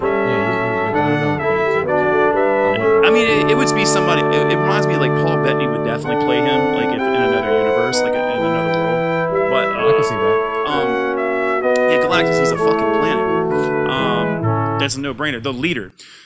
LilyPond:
<<
  \new Staff \with { instrumentName = "trumpet" } { \time 4/4 \tempo 4 = 129 e''2 fis''4 e''4 | d''4 e''4. d''4.~ | d''1~ | d''4 fis''2 g''4 |
fis''4. g''2~ g''8 | e''4 cis''2 fis''4 | e''4 dis''4 e''4 cis''4~ | cis''4 b'2 a'4 | }
  \new Staff \with { instrumentName = "horn" } { \time 4/4 a'2.~ a'8 g'8 | fis'4 b'4 a'4 fis'4~ | fis'1~ | fis'4 a'2 g'4 |
c''4 b'2.~ | b'4 a'2 fis'4~ | fis'2 gis'4 e'4 | fis'2 e'2 | }
  \new Staff \with { instrumentName = "trombone" } { \time 4/4 cis'2 d'4 e'4 | d'2 cis'4 a4~ | a1~ | a4 d'2 e'4~ |
e'4 dis'4 e'2~ | e'2. cis'4~ | cis'4 b2 a4~ | a2 gis4 cis'4 | }
  \new Staff \with { instrumentName = "tuba" } { \time 4/4 g4 fis4 d4 a4 | b8 a8 g4 a4 d4~ | d1~ | d4 d'4 c'4. b8 |
a4 b4 e2 | g4 a2 ais4~ | ais4 b4 e4 a8 gis8 | fis8 e8 d4 e4 a,4 | }
>>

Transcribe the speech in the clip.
Yeah, he's, he was Vision. I don't know who played Silver Surfer. I would look. I mean, it, it, would be somebody. It, it reminds me like Paul Bettany would definitely play him, like if in another universe, like in another world. But uh, I can see that. um yeah galactus he's a fucking planet um that's a no-brainer the leader